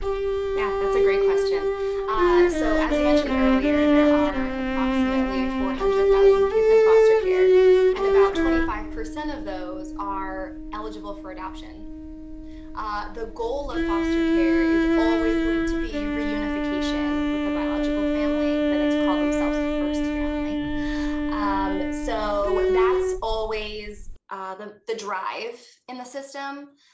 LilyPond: \new Staff \with { instrumentName = "viola" } { \time 4/4 \tempo 4 = 83 g'2. f'8 dis'8 | d'8 c'8 d'4 c'2 | g'4 a'4 fis'4 g'8 e'8 | dis'1~ |
dis'2. e'4~ | e'2 d'2~ | d'1~ | d'2. fis'4 | }